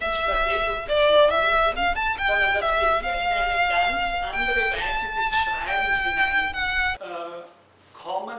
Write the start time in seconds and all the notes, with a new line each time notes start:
0.01 E5
0.88 D5
1.30 E5
1.75 F5
1.95 A5
2.18 G5
2.61 E5
3.02 F5
4.32 G5
4.79 A5
5.66 G5
6.53 F#5